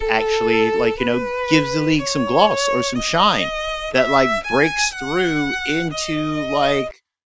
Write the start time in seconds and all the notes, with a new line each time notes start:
0.00 A4
0.97 B4
1.98 C#5
2.95 D#5
3.93 E5
4.44 G#5
4.91 F#5
5.91 D#5